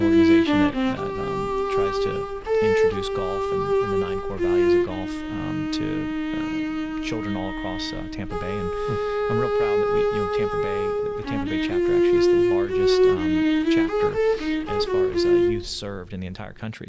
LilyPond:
\new Staff \with { instrumentName = "viola" } { \time 4/4 \tempo 4 = 123 e'4 d'8 c'8 g'2~ | g'4 a'4 g'2~ | g'4 f'4 dis'2~ | dis'1~ |
dis'4 gis'2.~ | gis'2. cis'8 dis'8 | f'2 fis'4 dis'4 | e'8 gis'8 a'8 dis'8 gis'8 fis'8 f'4 | }